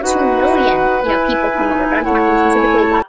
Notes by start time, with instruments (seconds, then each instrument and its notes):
0.00 bassoon D#4, clarinet F#4, oboe B4, flute F#5
1.04 clarinet E4, bassoon E4, flute G#5
1.53 clarinet D#4
2.02 bassoon A3, clarinet E4, oboe C#5, flute F#5
2.55 flute G#5
2.79 flute A5